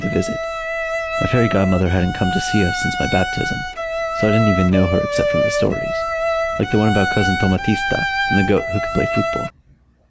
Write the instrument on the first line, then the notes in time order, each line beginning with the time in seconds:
violin
0.00 E5
1.84 F#5
3.76 E5
4.71 D5
5.71 E5
6.62 F#5
7.57 G5
8.56 E5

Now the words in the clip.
to visit. My fairy godmother hadn't come to see us since my baptism, so I didn't even know her except from the stories like the one about cousin Tomatista and the goat who could play football.